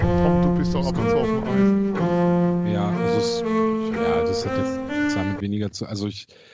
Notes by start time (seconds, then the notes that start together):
0.00 F3
1.00 A#3
1.22 A3
1.47 G3
1.98 F3
2.95 A#3
3.44 A3
3.95 A#3
4.44 C4
4.88 D4